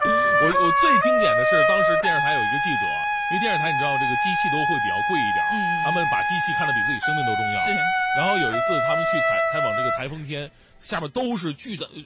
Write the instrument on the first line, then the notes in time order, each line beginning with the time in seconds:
trumpet
0.00 D5
0.52 C#5
1.01 D#5
2.02 G#5
7.01 F#5
8.52 E5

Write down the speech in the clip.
我我最经典的是，当时电视台有一个记者，因为电视台你知道这个机器都会比较贵一点，嗯，他们把机器看得比自己生命都重要。是。然后有一次他们去采采访这个台风天，下面都是巨的